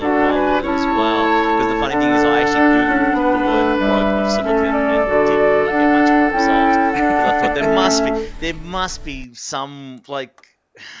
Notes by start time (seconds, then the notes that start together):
0.00 D4 F#4 A4 F#5
0.29 G#5
0.35 B4
0.62 C#4 E4 C#5 A5
0.94 A3
1.87 D3 D4 A4 F#5
2.52 D4
2.87 C#4
3.13 B3 B4
3.45 A3
3.79 G3 E5
4.39 A3 C#4
4.45 A4
4.72 D5
5.06 D3 F#4
5.67 D4 F#5
6.31 C#4 E4 G5
6.90 D4 F#5
6.97 D4
7.57 A3 C#4 E5